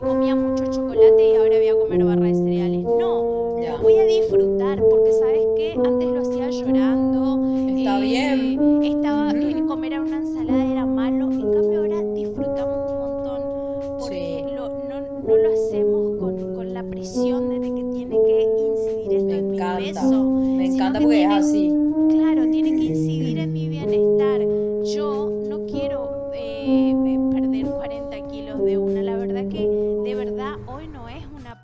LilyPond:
\new Staff \with { instrumentName = "tuba" } { \time 4/4 \tempo 4 = 63 c'4 a4 f4 ais4 | a8 g8 a4 b4 c'4~ | c'4 d'4 dis'4 c'4 | gis4 cis'2. |
a8 gis8 fis4 b4 a4 | g4 c'4 d'4 dis'4 | dis4 gis2 cis'4 | c'4 cis'4 g4 gis4 | }